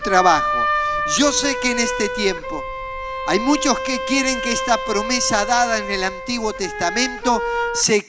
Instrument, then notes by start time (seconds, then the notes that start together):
oboe
0.00 D5
1.21 B4
2.42 C5
6.61 G#4
7.22 A#4